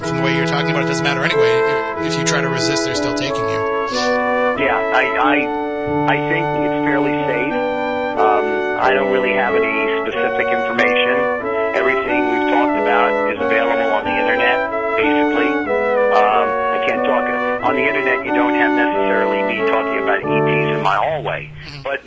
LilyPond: <<
  \new Staff \with { instrumentName = "trumpet" } { \time 4/4 \tempo 4 = 92 b'2 c''4 b'4~ | b'4 cis''4 d''4 e''4 | fis''2.~ fis''8 g''8~ | g''8 fis''4 e''2 fis''8~ |
fis''8 d''4 e''4 fis''4 e''8~ | e''8 fis''4 g''4 e''8 fis''4 | e''8 d''8 cis''4 d''4 e''4 | fis''4 e''2 d''4 | }
  \new Staff \with { instrumentName = "horn" } { \time 4/4 gis'2 a'4 gis'4~ | gis'4 a'4 b'4 a'4~ | a'2.~ a'8 b'8~ | b'8 fis'4 b'4 a'4 cis''8~ |
cis''8 b'4 a'8 g'8 fis'4 b'8~ | b'8 cis''4 b'4 a'4. | b'4 cis''4. b'8 a'8 g'8 | fis'4 b'4 a'8 g'8 fis'4 | }
  \new Staff \with { instrumentName = "trombone" } { \time 4/4 e'1~ | e'2 fis'4 e'4 | d'1~ | d'2~ d'8 cis'4 fis'8~ |
fis'4. e'4 d'4.~ | d'8 cis'4 d'8 e'4 d'8 cis'8 | b4 fis'2 e'4 | d'2 cis'4 a4 | }
  \new Staff \with { instrumentName = "tuba" } { \time 4/4 e2 a4 e4 | e'8 d'8 cis'4 b4 cis'4 | d'4 d4 d'4 cis'8 b8~ | b8 a4 g4 a4 ais8~ |
ais8 b4 cis'4 d'4 gis8~ | gis8 ais4 b8 cis'4 d'4 | gis4 ais4 b4 cis'4 | d'4 g4 a4 d4 | }
>>